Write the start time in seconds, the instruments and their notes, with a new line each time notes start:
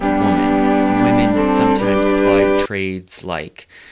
0.00 bassoon G3, viola B3, violin D4, flute G4
1.34 viola C4, flute A4
1.77 viola D4, violin G4, flute B4